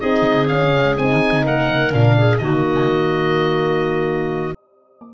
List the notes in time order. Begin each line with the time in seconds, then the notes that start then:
0.00 C4 D#4 G#4 D#5
0.47 C#4 F5
0.97 C4 D#4 G#5
1.43 A#3 A#4 F#5
1.91 A#2 D4 F5
2.17 G#4
2.38 D#3 A#3 F#4 D#5